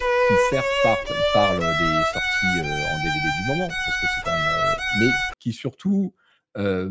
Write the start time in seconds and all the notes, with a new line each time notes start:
0.00 B4
0.51 C#5
1.05 D5
1.60 E5
2.13 F#5
2.62 G5
3.69 F#5
4.25 E5
4.78 F#5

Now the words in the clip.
qui certes partent parle des sorties, en DVD du moment, parce que c'est quand même, mais qui surtout,